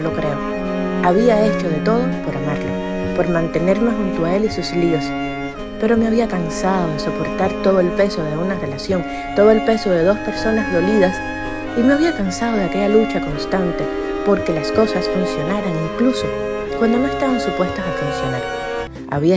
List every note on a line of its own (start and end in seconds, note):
0.00 0.55 G#3
0.00 1.12 C4
0.00 2.22 G#4
0.00 1.09 D#5
0.55 1.11 F#3
1.09 2.22 F3
1.09 3.33 C#4
1.09 1.65 C#5
1.68 4.43 D#5
2.22 3.33 F#3
2.22 3.31 A#4
3.31 4.45 G#3
3.31 4.44 C4
3.31 13.31 G#4
4.43 5.56 C#3
4.43 5.56 C#4
4.43 5.54 F5
5.54 8.89 G#3
5.54 8.87 C4
5.54 8.88 D#5
8.87 9.99 C#4
8.87 10.00 C#4
8.87 9.99 F5
9.99 12.24 C4
9.99 10.55 D#4
9.99 11.66 G#5
10.55 11.10 C#4
11.13 12.24 D#4
11.66 12.21 F#5
12.24 13.31 C#4
12.24 14.46 C#4
12.24 13.33 F5
13.31 15.53 D#4
13.31 14.44 G4
13.31 16.66 D#5
14.44 15.55 C4
14.44 15.56 G#4
15.55 16.66 G#3
15.55 17.78 G#4
15.55 16.67 C5
16.67 17.78 C#4
16.67 18.87 C#5
16.67 17.78 F5
17.78 18.34 C4
17.78 18.87 A#4
17.78 18.87 F#5
18.34 18.87 A#3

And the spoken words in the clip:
lo creo. Había hecho de todo por amarlo, por mantenerme junto a él y sus líos, pero me había cansado de soportar todo el peso de una relación, todo el peso de dos personas dolidas, y me había cansado de aquella lucha constante porque las cosas funcionaran incluso cuando no estaban supuestas a funcionar. Había